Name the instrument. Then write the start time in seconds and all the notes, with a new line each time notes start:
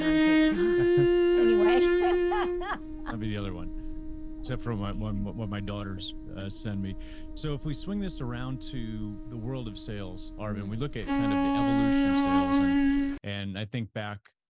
viola
0.00 D#4
0.55 F4
2.63 D#4
11.06 C#4